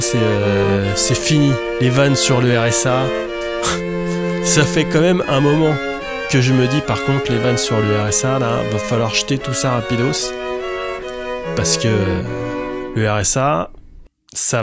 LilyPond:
<<
  \new Staff \with { instrumentName = "violin" } { \time 4/4 \tempo 4 = 147 d''4 dis''4 f''8 dis''8 d''4~ | d''8 dis''8 f''4 d''4 dis''4 | d''4 c''2.~ | c''8. gis''4 f''4 g''4 gis''16~ |
gis''8. f''4 fis''4 e''4 dis''16~ | dis''2. e''4 | fis''4 dis''4 e''4 dis''4 | cis''2 b'2 | }
  \new Staff \with { instrumentName = "violin" } { \time 4/4 ais'2 c''4 ais'4~ | ais'4 c''4 ais'4 c''4 | ais'4 a'2.~ | a'8. b'8 c''8 cis''2 dis''16~ |
dis''8. cis''4 dis''4 cis''4 c''16~ | c''2. cis''4~ | cis''4 b'4 cis''4 b'4~ | b'4 ais'4 fis'2 | }
  \new Staff \with { instrumentName = "viola" } { \time 4/4 f'4 g'4 f'2~ | f'1~ | f'1~ | f'4.~ f'16 gis'4 ais'4 gis'16~ |
gis'1~ | gis'1 | fis'1 | gis'4 fis'8 e'8 d'2 | }
  \new Staff \with { instrumentName = "cello" } { \time 4/4 ais4 g4 a4 ais4~ | ais4 a4 ais4 a4 | ais4 f2.~ | f8. d'4 cis'4 c'8 ais8 c'16~ |
c'8. cis'4 c'4 cis'4 gis16~ | gis2. cis'4 | ais4 b4 ais4 b4 | e4 fis4 b,2 | }
>>